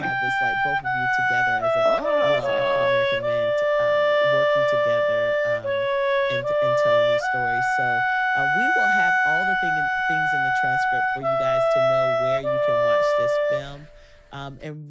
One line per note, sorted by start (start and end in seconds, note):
0.00 0.80 G5
0.83 1.60 F#5
1.60 2.00 E5
2.01 2.41 D5
2.42 3.21 C#5
3.21 5.61 D5
5.63 6.43 C#5
6.43 7.20 D5
7.20 11.20 F#5
11.21 12.41 E5
12.42 13.62 D5